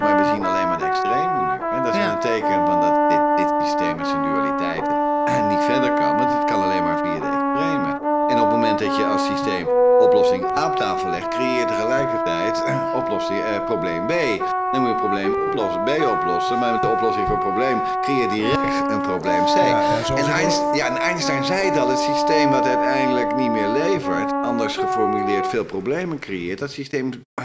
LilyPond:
\new Staff \with { instrumentName = "trombone" } { \time 4/4 \tempo 4 = 75 d'8 e'8 fis'4 e'4 d'4~ | d'4 cis'4 d'2~ | d'4 cis'4 d'4 cis'4 | b4 fis'4 e'2~ |
e'2 fis'4 g'8 e'8 | fis'2. cis'4 | d'4 e'8 d'8 e'8 cis'8 d'4~ | d'2 cis'4 fis'4 | }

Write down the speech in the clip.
Maar we zien alleen maar de extremen nu. En dat is Ja. een teken van dat dit, dit systeem met zijn dualiteiten niet verder kan. Want het kan alleen maar via de extremen. En op het moment dat je als systeem oplossing A op tafel legt, creëer je tegelijkertijd oplossing, eh, probleem B. Dan moet je probleem oplossen, B oplossen. Maar met de oplossing voor het probleem creëer je direct een probleem C. Ja, en, Einstein, ja, en Einstein zei het al, het systeem wat uiteindelijk niet meer levert, anders geformuleerd veel problemen creëert, dat systeem